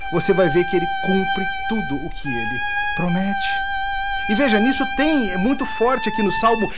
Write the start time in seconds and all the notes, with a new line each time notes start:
0.00 G5
2.24 G#5
3.07 G5
5.59 A5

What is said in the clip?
você vai ver que ele cumpre tudo o que ele promete. E veja, nisso tem é muito forte aqui no Salmo